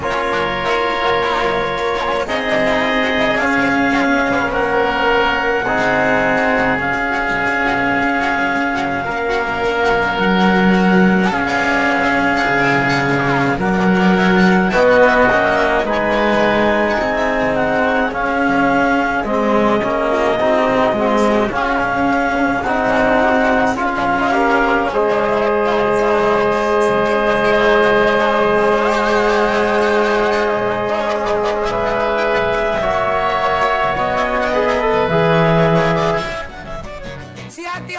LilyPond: <<
  \new Staff \with { instrumentName = "clarinet" } { \time 4/4 \tempo 4 = 53 cis''2 dis''4 f''4 | fis''2 f''2~ | f''4 fis''4 f''2 | fis''4 dis''4 gis''4. fis''8 |
f''4 dis''2 f''4 | fis''4 f''4 dis''2~ | dis''1 | e''2 dis''4 e''4 | }
  \new Staff \with { instrumentName = "oboe" } { \time 4/4 ais'2 gis'2 | ais'4 gis'2. | ais'2 gis'2 | ais'4 fis'4 b'4 gis'4~ |
gis'1~ | gis'4. ais'8 c''2~ | c''1 | b'4 cis''4. b'4. | }
  \new Staff \with { instrumentName = "trombone" } { \time 4/4 f'2 dis'4 cis'4~ | cis'4 dis'4 cis'2~ | cis'1~ | cis'4 b8 cis'8 dis'2 |
cis'4 c'8 cis'8 dis'8 c'8 cis'4 | dis'4 f'8 g'8 gis'2~ | gis'1~ | gis'4 fis'4. gis'16 a'16 gis'4 | }
  \new Staff \with { instrumentName = "cello" } { \time 4/4 ais2 c'4 cis'4 | ais4 c'4 cis'2 | ais4 fis4 cis'4 cis4 | fis4 b8 ais8 gis4 c'4 |
cis'4 gis8 ais8 c'8 gis8 cis'4 | c'4 cis'4 gis2~ | gis1~ | gis4 ais4 b4 e4 | }
>>